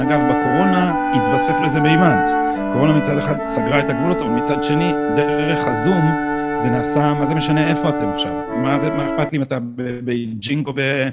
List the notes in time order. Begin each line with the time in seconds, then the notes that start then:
0.00 D4 A4 F#5
0.42 C#4
0.87 B3 B4 G5
1.70 A3 F#4 F#5
2.54 G3 B4 E5
3.37 A3 C#4 A4
4.22 D3 D4 F#5
7.61 D4
8.45 C#4 E4 E5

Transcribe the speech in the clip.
אגב, בקורונה התווסף לזה מימד. קורונה מצד אחד סגרה את הגבולות, אבל מצד שני, דרך הזום, זה נעשה, מה זה משנה איפה אתם עכשיו? מה, זה, מה אכפת לי אם אתה בבייג'ינג או,